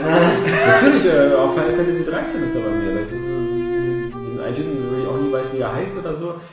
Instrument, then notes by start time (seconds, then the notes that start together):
viola
0.00 G4
1.06 F4
2.07 E4
3.09 F4
4.11 G4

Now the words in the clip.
Natürlich, äh, auch Final Fantasy 13 ist da bei mir. Das ist äh, diesen- einen Typen, wo ich auch nie weiß, wie er heißt oder so,